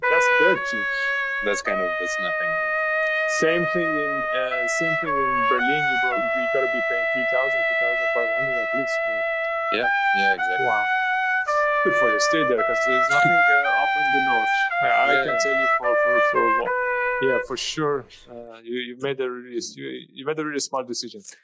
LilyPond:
\new Staff \with { instrumentName = "trumpet" } { \time 4/4 \tempo 4 = 110 b'4 cis''2 dis''4~ | dis''1~ | dis''16 e''4 cis''4 fis''4 e''8.~ | e''1~ |
e''2 g''4 fis''4~ | fis''4 d''2 e''4 | f''4 g''2 f''4 | e''4 d''4 c''8 b'4. | }